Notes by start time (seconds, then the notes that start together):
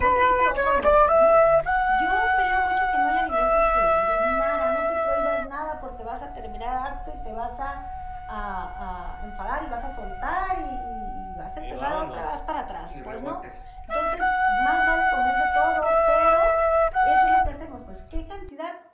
0.00 B4
0.55 C#5
0.83 D5
1.08 E5
1.65 F#5
3.29 E5
5.46 F#5
13.89 E5
14.18 F#5
15.82 E5
16.92 F#5